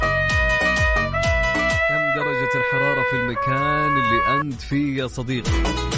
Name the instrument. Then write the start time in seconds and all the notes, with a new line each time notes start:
trumpet
0.00 D#5
1.12 E5
2.20 B4
3.34 C#5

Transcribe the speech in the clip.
كم درجة الحرارة في المكان اللي أنت فيه يا صديقي؟